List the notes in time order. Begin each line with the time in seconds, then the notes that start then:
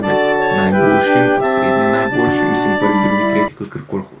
0.00 D3 F#4 D5 A5
0.38 C#5
0.70 E4 G4 B4 G5
1.04 D4
1.39 C4 E5 A5
2.10 D4 F#4 D5
2.76 G3 D4 B5
3.16 E4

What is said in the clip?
med najboljšim, pa srednje najboljšim, Mhm. mislim, prvi, drugi, tretji, kakorkoli